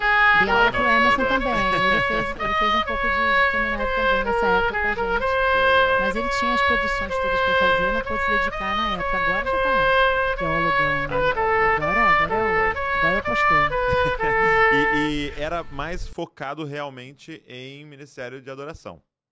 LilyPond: \new Staff \with { instrumentName = "oboe" } { \time 4/4 \tempo 4 = 127 gis'4 ais'8 cis''4 c''8 cis''4~ | cis''4 dis''4 cis''2 | c''4 ais'4 gis'8 ais'8 c''4~ | c''4 cis''2 c''4~ |
c''4 cis''4 dis''4 cis''4 | c''2 cis''4. b'8 | a'4 d''4 a'4 cis''4 | d''4 b'4 a'2 | }